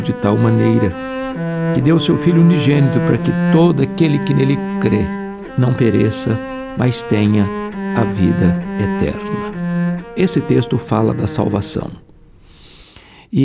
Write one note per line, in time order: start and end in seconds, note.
0.00 0.91 B3
0.91 1.35 C4
1.35 1.80 E3
1.80 2.71 D3
2.71 3.17 E3
3.17 3.61 F3
3.61 5.43 G3
5.48 6.79 C4
6.79 7.24 A#3
7.26 7.72 G#3
7.73 8.15 G3
8.15 8.60 F3
8.64 9.07 G3
9.07 9.52 G#3
9.53 9.99 F3
10.00 10.87 A#3
10.87 11.78 D#3